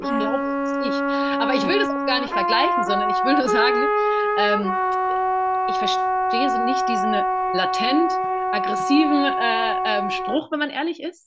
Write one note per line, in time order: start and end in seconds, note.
0.02 2.31 C#4
2.31 2.86 F4
2.86 3.44 F#4
3.46 4.61 G#4
4.62 10.38 F#4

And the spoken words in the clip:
Ich ja. glaube, es ich. Aber ich will das auch gar nicht vergleichen, sondern ich will nur sagen, ähm, ich verstehe so nicht diesen latent aggressiven äh, ähm, Spruch, wenn man ehrlich ist.